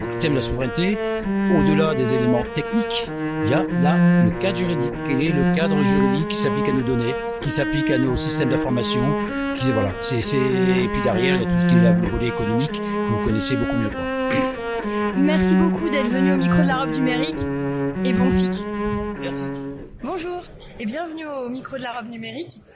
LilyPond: \new Staff \with { instrumentName = "cello" } { \time 4/4 \tempo 4 = 97 ais,4 ais8 a8 g4 a4 | ais4 dis4 f4 ais,4 | dis8 f8 g4 gis4 ais4 | dis'4 dis4 gis4 cis'8 c'8 |
ais8 gis8 fis8 gis8 fis8 f4 ais8~ | ais8 gis4 cis'4 c'4 ais8 | gis8 fis4 gis8 fis8 f8 dis4 | cis4 fis4 gis4 cis4 | }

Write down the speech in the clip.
Le thème de la souveraineté, au-delà des éléments techniques, il y a là le cadre juridique. Quel est le cadre juridique qui s'applique à nos données, qui s'applique à nos systèmes d'information, qui voilà. C'est, c'est et puis derrière il y a tout ce qui est le volet économique que vous connaissez beaucoup mieux que moi. Merci beaucoup d'être venu au micro de la robe numérique et bon fic. Merci. Bonjour et bienvenue au micro de la robe numérique.